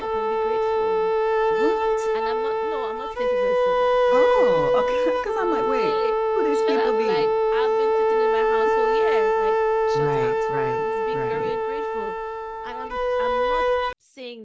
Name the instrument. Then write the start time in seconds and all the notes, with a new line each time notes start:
violin
0.00 A4
3.15 B4
5.26 A4
12.89 B4